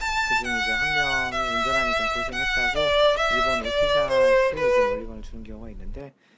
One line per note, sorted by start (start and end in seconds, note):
0.00 0.43 A5
0.43 1.31 F#5
1.31 2.31 E5
2.32 2.75 F#5
2.75 3.16 D5
3.16 3.61 E5
3.64 4.08 D5
4.08 4.53 C5
4.57 5.01 B4